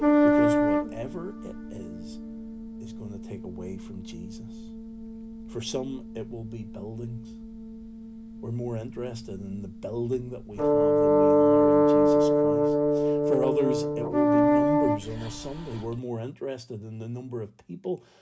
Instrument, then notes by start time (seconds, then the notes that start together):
bassoon
0.00 D4
0.83 A3
10.57 D3
14.11 D4